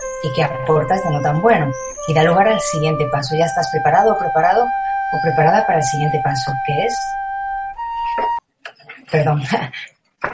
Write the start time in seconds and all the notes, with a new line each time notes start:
0.00 C5
1.96 D5
3.23 G5
7.75 A#5